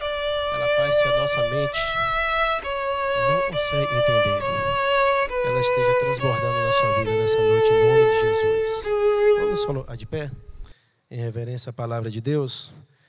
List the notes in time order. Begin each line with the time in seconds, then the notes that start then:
0.00 D5
1.72 E5
2.63 C#5
3.52 D5
4.40 C#5
5.29 B4
6.19 C#5
7.05 A4
8.84 G#4